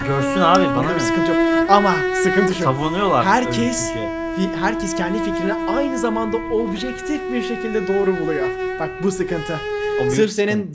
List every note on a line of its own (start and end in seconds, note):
0.00 0.82 C#4
0.86 1.65 E4
1.65 2.50 F#4
2.53 6.75 E4
6.76 9.29 F#4
9.29 10.13 G#4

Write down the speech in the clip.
Görsün abi bana Bunda bir ne? sıkıntı yok. Ama sıkıntı şu. Savunuyorlar Herkes fi- herkes kendi fikrini aynı zamanda objektif bir şekilde doğru buluyor. Bak bu sıkıntı. O büyük Sırf senin sıkıntı.